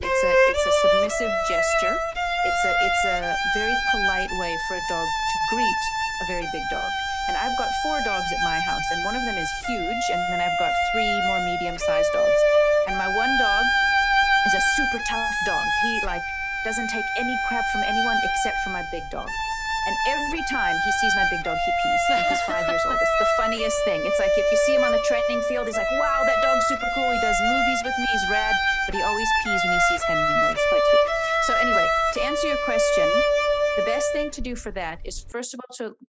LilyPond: \new Staff \with { instrumentName = "violin" } { \time 4/4 \tempo 4 = 56 c''8 d''8 e''4 f''4 g''4 | a''2 g''2~ | g''4 f''2 d''4 | g''2 gis''4 g''4~ |
g''2 a''4 g''4 | f''4 e''4 d''2 | e''4 f''4 g''4 a''8 f''8 | e''8 d''8 e''4 d''2 | }